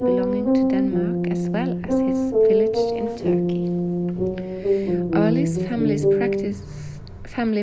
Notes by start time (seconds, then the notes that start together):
0.00 B3
0.44 C4
0.90 F3
1.88 C4
2.32 A3
2.73 A#3
3.23 F3
4.18 F#3
4.63 G3
4.87 F3
5.09 E3
5.54 F#3
5.77 D3
6.01 G3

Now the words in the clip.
belonging to Denmark as well as his village in Turkey. Ali's family's practice, family